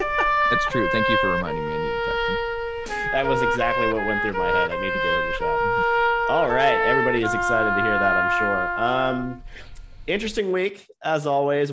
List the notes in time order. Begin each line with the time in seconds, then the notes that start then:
0.00 D5
0.71 C5
1.46 A#4
2.88 G#4
3.23 A#4
3.58 C5
3.96 G#4
4.33 A#4
4.70 C5
5.40 A#4
6.48 A4
7.21 F4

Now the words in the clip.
That's true. Thank you for reminding me. I need to text him. That was exactly what went through my head. I need to give him a shout. Mm-hmm. All right. Everybody is excited to hear that, I'm sure. Um, interesting week as always.